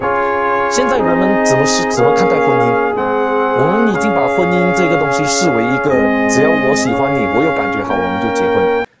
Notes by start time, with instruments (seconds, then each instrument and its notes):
0.00 tuba C#4, trombone F4, horn G#4, trumpet C#5
0.98 tuba C4, trombone D#4, trumpet D#5
1.95 tuba A#3, trombone C#4, trumpet F5
2.94 tuba G#3, trombone C4, trumpet F#5
3.93 tuba C#4, trombone C#4, trumpet F5
5.89 trombone G#3, tuba C4, trumpet D#5
6.85 tuba C#4, trombone C#4, trumpet F5
7.87 tuba A#3, horn A#4, trumpet G5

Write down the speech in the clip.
现在人们怎么是怎么看待婚姻？我们已经把婚姻这个东西视为一个，只要我喜欢你，我有感觉好，我们就结婚。